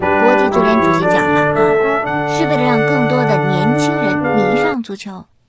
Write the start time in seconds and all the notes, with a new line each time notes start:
0.00 G3 D4 G4 B4
0.51 F#3 E4 C#5
0.78 E3
1.01 F#3 D4 A4 D5
1.24 D3
1.54 A3 E5
1.81 C#4
2.01 D3 D4 F#5
3.72 D4
4.21 B3 G#4 F5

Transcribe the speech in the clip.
国际足联主席讲了啊，是为了让更多的年轻人迷上足球。